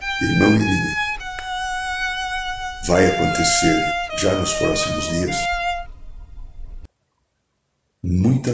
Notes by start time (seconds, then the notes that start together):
0.00 G5
0.59 G#5
1.19 F#5
2.93 F5
4.09 D#5
5.27 F5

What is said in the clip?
Irmão Irineu, vai acontecer já nos próximos dias muita